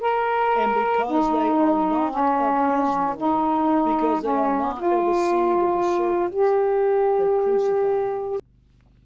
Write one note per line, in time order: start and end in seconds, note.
0.00 1.05 A#4
1.06 2.10 D#4
2.10 3.15 C#4
3.16 4.21 D#4
4.21 4.73 C#4
4.76 6.29 F4
6.29 8.40 G4